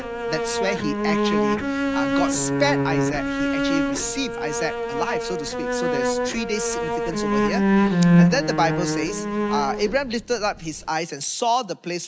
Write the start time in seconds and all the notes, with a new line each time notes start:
0.00 A#3
0.80 G#3
1.60 C#4
2.34 C#3
3.15 C#4
3.98 A#3
5.51 B3
6.33 A#3
7.12 G#3
7.51 G3
7.91 F3
8.30 D#3
9.06 G#3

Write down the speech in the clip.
that's where he actually, uh, God spared Isaac. He actually received Isaac alive, so to speak. So there's three days significance over here. And then the Bible says, uh, Abraham lifted up his eyes and saw the place